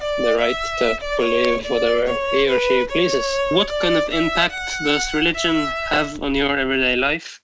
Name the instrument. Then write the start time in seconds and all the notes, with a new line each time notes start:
violin
0.00 D5
0.38 E5
1.00 D5
1.19 C#5
1.63 D5
2.06 C#5
2.46 B4
2.88 C#5
3.68 D5
4.10 E5
4.49 F#5
5.34 E5